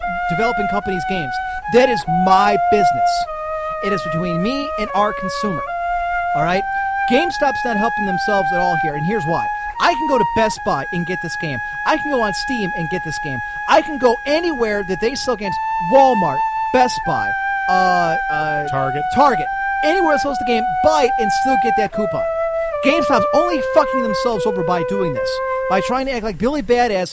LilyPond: \new Staff \with { instrumentName = "flute" } { \time 4/4 \tempo 4 = 74 f''4 fis''4 gis''8 fis''8 f''4 | dis''2 cis''4 f''4 | g''4 gis''4 g''4 gis''4 | ais''4 gis''2.~ |
gis''2. a''4~ | a''4 g''2 fis''4 | g''4 fis''4 g''4 e''4 | d''4 c''4 b'4 c''4 | }